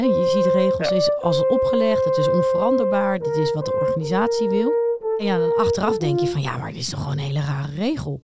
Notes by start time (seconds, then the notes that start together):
0.00 C5
0.83 D5
1.21 C5
3.21 A#4
3.60 C5
4.00 A#4
5.01 A4
5.21 A#4
5.83 A4
6.00 F4